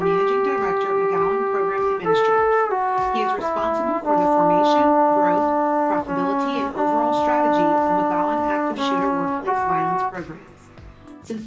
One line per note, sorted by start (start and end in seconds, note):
0.00 2.02 G4
2.04 2.70 A4
2.70 3.37 F#4
3.40 4.03 E4
4.03 6.05 D4
6.05 6.73 C#4
6.75 8.75 D4
8.75 9.43 C#4
9.46 10.13 F#4